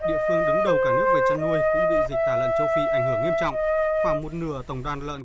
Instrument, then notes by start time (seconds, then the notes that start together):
flute
0.00 D#5
0.66 C5
1.37 D#5
2.10 E5
3.50 D#5